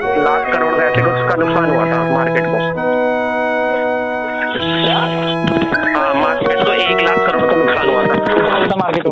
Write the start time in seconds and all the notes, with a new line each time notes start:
0.00 A#3 F#4 C#5 F#5
0.44 B3 B4 D#5
0.93 B2
1.38 E3 E4 G#5
2.74 B3 D#4 F#5
4.57 E3 E4 G#5
5.49 E4
5.73 D#4
5.95 C#4 C#5
6.18 B3
6.40 A#3 F#4 F#5
6.85 F#3 A#4 E5
7.31 B3 B4 D#5
7.77 G3 D#4 A#4
8.24 G#3 G#4 B4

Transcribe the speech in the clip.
लाख करोड़ का ऐसे कुछ का नुकसान हुआ था मार्केट को क्या हाँ मार्केट को एक लाख करोड़ का नुकसान हुआ था। कितने लोग का मार्केट को